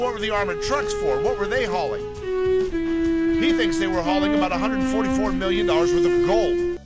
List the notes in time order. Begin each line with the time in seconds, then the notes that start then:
0.00 G#4
2.22 F#4
2.71 E4
4.04 D4
4.51 C4
5.43 F4